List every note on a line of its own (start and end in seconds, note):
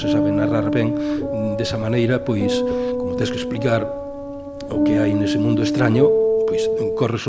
0.00 1.18 D4
1.20 2.38 C#4
2.40 3.53 B3
3.53 4.71 C#4
4.72 5.89 D4
5.90 7.07 A3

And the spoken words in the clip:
se sabe narrar ben desa maneira, pois, como tens que explicar o que hai nese mundo extraño, pois corres